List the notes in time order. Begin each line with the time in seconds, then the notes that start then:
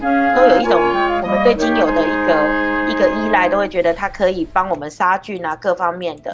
0.00 C#4 G#4 F5
0.31 C4 D#4
0.62 A#3 F4 C#5 G#5
0.92 G#3 G5
1.08 F5
1.22 G3 A#3 D#5
1.55 D#3 D#4 G4 C#5
1.84 G#3 G#4 C5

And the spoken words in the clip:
都有一种我们对精油的一个一个依赖，都会觉得它可以帮我们杀菌啊各方面的。